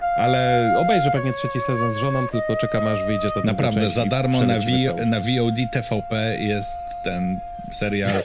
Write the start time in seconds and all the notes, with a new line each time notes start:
0.00 F5
1.15 C#5
2.31 D#5
3.45 F5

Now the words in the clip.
Ale obejrzę pewnie trzeci sezon z żoną, tylko czekam aż wyjdzie to Naprawdę, za darmo na, v na VOD TVP jest ten serial.